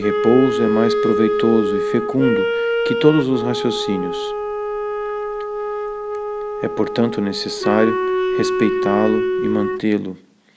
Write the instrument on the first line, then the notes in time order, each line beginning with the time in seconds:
clarinet
0.00 G#4
2.17 A#4
3.25 G#4
7.60 F#4